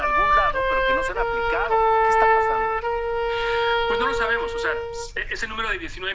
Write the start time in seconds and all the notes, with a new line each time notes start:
0.00 D5
0.54 C5
1.14 A#4
1.69 A4
2.82 A#4